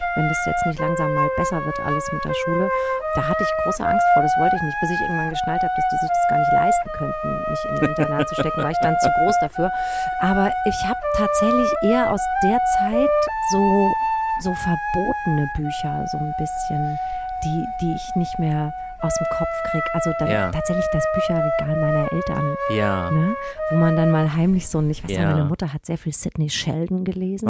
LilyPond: \new Staff \with { instrumentName = "flute" } { \time 4/4 \tempo 4 = 79 f''4 c''4 cis''4 c''4 | dis''4 f''8 fis''8 gis''4 fis''4 | f''4 dis''2~ dis''8 f''8~ | f''8 fis''2 d''4 e''8 |
fis''16 g''16 fis''8 d''8 a''4. gis''4~ | gis''8 fis''2.~ fis''8~ | fis''4 e''2 dis''4 | e''8 dis''8 cis''2 dis''4 | }